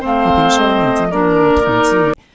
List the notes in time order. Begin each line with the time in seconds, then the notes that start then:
0.00 A3 C4 C5 F5
0.58 D#5
1.10 A#3 D4 A#4 D5
1.62 D#4